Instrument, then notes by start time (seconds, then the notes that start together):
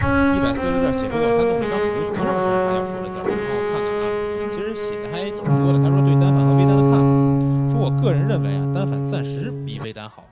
double bass
0.00 C#4
0.56 C4
1.10 A#3
1.61 G#3
2.16 F#3
3.28 G#3
5.46 C#3